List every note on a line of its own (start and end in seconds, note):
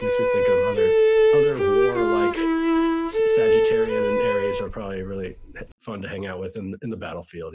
0.00 0.75 B4
0.75 1.54 A4
1.58 1.95 G4
1.95 2.34 F4
2.35 3.13 E4
3.13 3.88 A4
3.88 4.67 B4